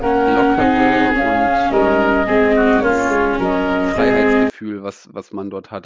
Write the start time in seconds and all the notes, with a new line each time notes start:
0.00 A#3 C#4 A#4 F#5
0.57 C4 D#4 G#4
1.12 C#4 F5
1.70 G3 A#4 D#5
2.26 G#3 C4 G#4
2.55 F#4
2.80 A#3 C#4 F4 C#5
3.08 G#3
3.39 F#3 A#4 D#5
3.95 G#3 C4 G#4